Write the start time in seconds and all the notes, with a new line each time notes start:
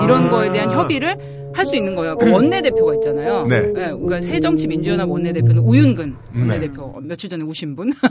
0.00 C#3
1.62 C#4
2.15 A#3
2.69 A3
3.23 A#3
3.49 G#3
3.74 F#3
4.02 F3
4.30 D#3
4.84 F3
5.38 A#2